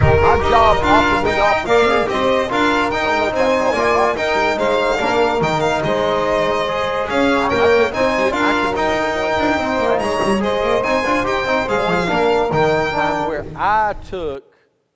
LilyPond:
<<
  \new Staff \with { instrumentName = "violin" } { \time 4/4 \tempo 4 = 144 ais'4 dis''4 f''4 g''4 | f''4 dis''4 f''4 g''4 | gis''2 g''4 f''4~ | f''4 g''8 f''8 dis''2~ |
dis''4 f''4 g''4 gis''4 | f''4 g''2. | ais''4 dis''4 gis''4 g''4 | f''2 g''2 | }
  \new Staff \with { instrumentName = "saxophone" } { \time 4/4 g'8 gis'8 ais'2~ ais'8 dis''8 | d''4 c''4 ais'2 | c''4 d''4 ais'4 c''4 | ais'2 c''2~ |
c''4 cis''2 c''4 | ais'2. c''4 | cis''4 c''2.~ | c''4 ais'2. | }
  \new Staff \with { instrumentName = "trombone" } { \time 4/4 dis'8 f'8 g'4 f'4 dis'4 | ais'8 gis'8 g'4 f'4 dis'4~ | dis'4 f'4 dis'2 | d'4 dis'2. |
gis'2 ais'4 dis'4 | f'4 dis'2.~ | dis'4 gis'4 dis'8 f'8 g'8 dis'8 | gis'4 d'4 dis'4 d'4 | }
  \new Staff \with { instrumentName = "double bass" } { \time 4/4 dis4 dis'4 d'4 dis'4 | ais4 c'4 d'4 dis'4 | c'4 ais4 dis'4 gis4 | ais4 dis4 gis2~ |
gis4 cis'4 ais4 c'4 | d'4 dis'4. d'8 c'8 ais8 | gis8 g8 gis8 ais8 c'8 d'8 dis'8 c'8 | gis8 f8 ais4 dis2 | }
>>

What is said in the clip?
my job offered me the opportunity. I don't know if I'd call it an opportunity or I, I took the kid, I can remember one very drastic, poignant time where I took